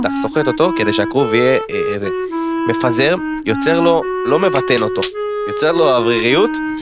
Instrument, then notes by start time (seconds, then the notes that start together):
clarinet
0.00 C#4
0.30 D#4
0.57 E4
1.15 A4
1.68 G#4
2.01 F#4
2.28 E4
3.12 D#4
3.43 C#4
3.98 F#4
5.11 G#4
5.67 F#4
5.96 F4
6.25 D#4